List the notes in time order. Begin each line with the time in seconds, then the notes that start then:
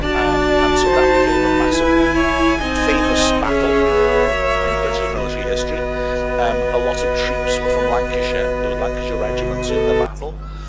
0.00 D4 F#4 D5 A5
0.85 D#4 C5
1.31 B4
1.71 E4 G#5
2.14 C#5
2.58 C4 D#4 D#5
3.44 C#4 G#4 C#5 E5
3.88 B3
4.29 A#3 F#4
5.15 B3 B4 D#5
9.23 B2
9.67 A4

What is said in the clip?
Um, and so that became a massively famous battle in British military history. Um, a lot of troops were from Lancashire. There were Lancashire regiments in the battle,